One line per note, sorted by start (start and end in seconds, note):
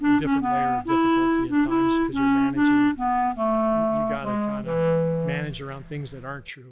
0.00 0.21 D4
0.22 0.40 C#4
0.40 0.82 B3
0.85 1.48 E4
1.48 1.67 D4
1.67 2.09 E4
2.11 2.53 C#4
2.53 2.95 D4
2.95 3.35 B3
3.35 4.19 A3
4.20 4.63 G#3
4.63 5.47 E3